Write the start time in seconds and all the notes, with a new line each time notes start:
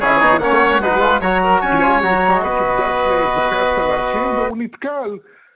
0.00 C#4 E4 G#4 C#5
0.20 B3 D#4
0.38 A#3 C#4 C#5 F#5
0.80 G#3 D#4 B4
1.00 F4
1.20 F#3 F#4 C#5 A#5
1.43 A#4
1.60 C#4 C#5 G#5
1.82 F4
2.02 F#3 F#4 A#5
2.41 B3 B4 D#5